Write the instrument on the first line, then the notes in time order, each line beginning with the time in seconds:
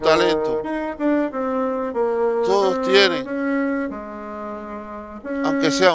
bassoon
0.00 D#3
0.63 D#4
0.98 D4
1.31 C4
1.93 A#3
2.59 C4
3.24 C#4
3.90 G#3
5.23 C#4